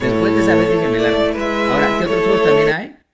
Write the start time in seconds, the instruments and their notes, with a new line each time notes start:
0.00 cello A2, viola E4, violin A4 C#5
0.68 cello A3
0.98 violin D5
1.33 cello G#3, violin B4 E5
2.05 cello A3, violin A4 C#5